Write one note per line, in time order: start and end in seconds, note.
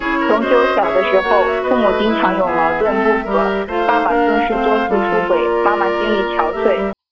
0.00 1.01 C#4
0.00 0.37 E4
0.00 0.19 G#4
0.00 0.38 C#5
0.20 0.40 A#4
0.37 0.78 F#4
0.37 0.82 C5
0.37 0.81 D#5
0.79 1.20 G#4
0.79 1.62 C#5
0.79 1.21 E5
1.01 1.22 B3
1.21 1.62 A#3
1.21 2.06 F#4
1.21 1.42 F#5
1.46 1.63 E5
1.62 1.83 B3
1.62 2.44 B4
1.62 2.04 D#5
1.83 2.03 A3
2.03 2.23 G#3
2.03 2.42 E4
2.03 3.68 E5
2.24 2.45 F#3
2.42 2.86 E3
2.42 2.83 B3
2.42 2.84 G#4
2.84 3.25 A3
2.84 3.26 C4
2.84 3.24 A4
3.24 3.66 G3
3.24 3.68 G4
3.24 3.65 A#4
3.67 4.07 A3
3.67 3.86 F4
3.67 4.08 C5
3.67 5.31 F5
3.86 4.07 D#4
4.07 4.48 A#3
4.07 4.48 D4
4.07 4.50 A#4
4.49 4.88 A3
4.49 4.89 C4
4.49 4.90 C5
4.88 5.08 G3
4.88 6.52 F4
4.88 5.30 A4
5.08 5.29 F3
5.29 6.52 A#3
5.29 6.93 A#4
5.29 6.52 D5
6.52 6.74 A3
6.52 6.93 G4
6.52 6.93 E5
6.76 6.93 G3